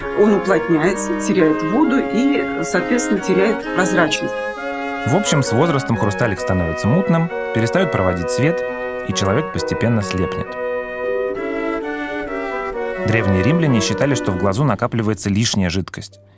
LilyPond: <<
  \new Staff \with { instrumentName = "trumpet" } { \time 4/4 \tempo 4 = 132 cis''2. c''4 | f''2. fis''4 | gis''2 f''2 | fis''4 gis''4 dis''4. e''8 |
fis''4 e''4 dis''2 | cis''4 b'4 cis''4 dis''4~ | dis''4 e''4 fis''4 e''4 | fis''8 e''8 d''4 cis''8 b'4. | }
  \new Staff \with { instrumentName = "horn" } { \time 4/4 gis'4 ais'2 gis'4~ | gis'2. ais'4 | gis'4 c''4 cis''2~ | cis''4 b'8 ais'8 b'2 |
cis''2 b'2 | ais'4 b'4 ais'4 b'4~ | b'4 a'4. gis'8 ais'8 b'8 | cis''4. b'8 ais'4 fis'4 | }
  \new Staff \with { instrumentName = "cello" } { \time 4/4 f'2 dis'2 | cis'2 dis'4 cis'4 | dis'4 gis'2. | cis'4 fis'2.~ |
fis'1~ | fis'1~ | fis'4 e'4 d'4 g'4 | fis'2 e'8 d'4. | }
  \new Staff \with { instrumentName = "bassoon" } { \time 4/4 cis'8 c'8 ais8 gis8 g4 gis4 | cis4 cis'4 c'4 ais4 | c'4 gis4 cis'4. b8 | ais8 gis8 fis4 b2 |
ais2 b4 b,4 | fis4 dis4 fis4 b4~ | b4 cis'4 d'4 cis'8 b8 | ais8 fis8 b4 fis4 b,4 | }
>>